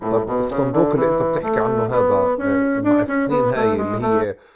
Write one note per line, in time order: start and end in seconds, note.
0.01 0.25 A2
0.27 0.49 B2
0.49 0.72 C#3
0.72 0.95 D3
0.95 1.42 E3
1.42 1.89 A3
1.90 2.37 B3
2.37 2.83 C#4
2.83 3.06 D4
3.07 3.29 C#4
3.29 3.53 B3
3.55 3.76 A3
3.76 4.00 G#3
4.01 4.24 A3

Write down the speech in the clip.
طب الصندوق اللي أنت بتحكي عنه هذا آه، مع السنين هاي اللي هي